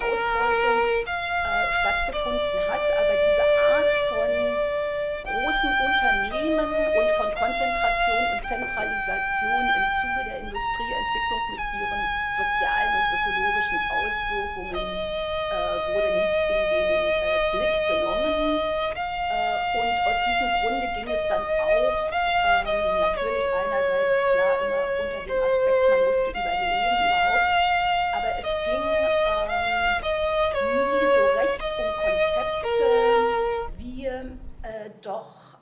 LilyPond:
\new Staff \with { instrumentName = "violin" } { \time 4/4 \tempo 4 = 57 ais'4 f''4 d''2~ | d''4 g''4 dis''4 f''4 | g''2 ais''4 gis''4~ | gis''2 dis''2~ |
dis''2 f''2 | dis''4 f''8 dis''8 cis''2 | c''4 f''2 dis''4 | f''8 dis''8 cis''4 dis''4 ais'4 | }